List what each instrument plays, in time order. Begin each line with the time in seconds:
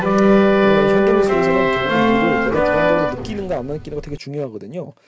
0.00 double bass G3, horn G4, oboe B4, trumpet D5
1.27 double bass C4, oboe C5, trumpet E5
1.88 double bass A3, horn C4, trumpet F5
2.51 double bass B3, horn D4, oboe B4, trumpet D5